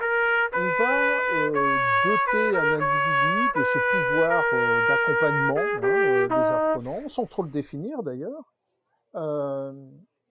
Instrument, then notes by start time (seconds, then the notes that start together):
trumpet
0.00 A#4
0.52 B4
1.54 C#5
2.26 B4
2.53 A#4
2.79 C#5
3.54 B4
4.29 A#4
5.56 G#4
5.82 G4
6.30 D#4